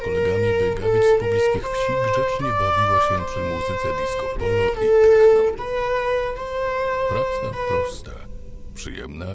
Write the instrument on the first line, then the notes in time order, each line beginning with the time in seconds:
viola
0.00 A#4
0.81 A4
1.20 A#4
1.62 C5
2.39 D5
3.18 C5
4.39 A#4
4.75 A4
5.57 B4
6.35 C5
7.52 B4